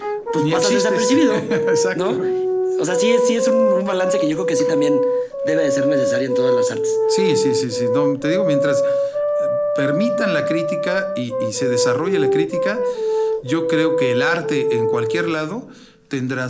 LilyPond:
\new Staff \with { instrumentName = "horn" } { \time 4/4 \tempo 4 = 125 gis'8 ais'8 b'2 ais'4 | fis'2 b'4 c''4 | cis''4 b'2 cis''4~ | cis''4 b'4 a'2 |
b'4 cis''2 d''4~ | d''2.~ d''8 c''8 | b'4 g'4 c''8 b'8 a'4 | b'2 a'2 | }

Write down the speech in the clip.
pues Ni pasas existes. desapercibido. Exacto. ¿no? O sea, sí, sí es un, un balance que yo creo que sí también debe de ser necesario en todas las artes. Sí, sí, sí, sí. No, te digo, mientras eh, permitan la crítica y, y se desarrolle la crítica, yo creo que el arte en cualquier lado tendrá